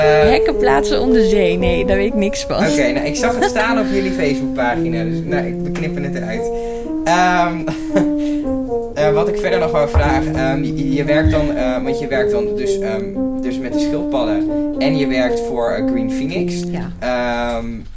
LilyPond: \new Staff \with { instrumentName = "tuba" } { \time 4/4 \tempo 4 = 114 a4 gis4 a4 b4 | cis'4 d'4 b4 c'4~ | c'4 e4 f2 | ais4 dis'2 d'4 |
c'8 ais8 gis4 ais4 dis4~ | dis4 dis'8 d'8 c'8 ais8 gis4 | g4 c'4 d'4 dis'8 d'8 | c'4 ais4 c'4 f4 | }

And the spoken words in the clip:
Hekken plaatsen om de zee, nee, daar weet ik niks van. Oké, okay, nou, ik zag het staan op jullie Facebookpagina, dus nou, ik, we knippen het eruit. Um, uh, wat ik verder nog wou vragen, um, je, je, werkt dan, uh, want je werkt dan dus, um, dus met de schildpadden en je werkt voor uh, Green Phoenix. Ja.